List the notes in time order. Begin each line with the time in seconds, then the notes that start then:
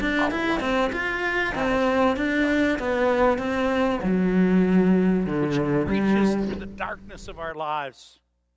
0.00 D4
0.31 E4
0.60 C4
0.92 F4
1.55 C4
2.16 D4
2.79 B3
3.38 C4
4.02 F#3
5.26 D3
5.86 G3